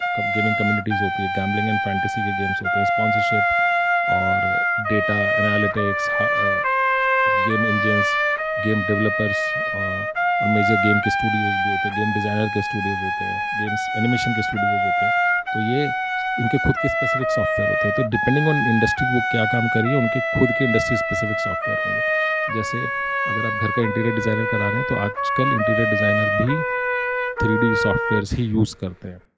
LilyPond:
\new Staff \with { instrumentName = "trumpet" } { \time 4/4 \tempo 4 = 68 f''4 g''2 f''4~ | f''4. dis''4 d''4 c''8~ | c''8 d''4 dis''2 f''8~ | f''8 g''4 gis''2 fis''8~ |
fis''8 f''4 fis''4. e''8 dis''8~ | dis''8 gis''4 fis''4 e''4.~ | e''8 dis''4 cis''4. b'4~ | b'8 cis''8 dis''4 b'4 ais'4 | }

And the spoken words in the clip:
गेमिंग कम्युनिटीज़ होती है गैम्बलिंग एंड फैंटेसी के गेम्स होते हैं स्पॉन्सरशिप और data analytics game engines game developers और मेजर गेम के स्टूडियोज़ भी होते हैं, गेम डिज़ाइनर के स्टूडियोज़ होते हैं, गेम्स एनिमेशन के स्टूडियोज़ होते हैं। तो ये इनके खुद के स्पेसिफिक सॉफ्टवेयर होते हैं। तो डिपेंडिंग ऑन इंडस्ट्री वो क्या काम कर रही है, उनके खुद के इंडस्ट्री स्पेसिफिक सॉफ्टवेयर होंगे। जैसे अगर आप घर का इंटीरियर डिज़ाइनर करा रहे हैं तो आजकल इंटीरियर डिज़ाइनर भी थ्री डी सॉफ्टवेयर ही यूज़ करते हैं।